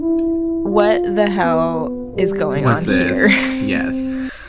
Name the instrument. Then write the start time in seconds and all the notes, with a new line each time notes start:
tuba
0.00 E4
0.70 F4
1.42 B3
2.15 G3
2.87 C4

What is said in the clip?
"What the hell is going What's on this? here?" yes.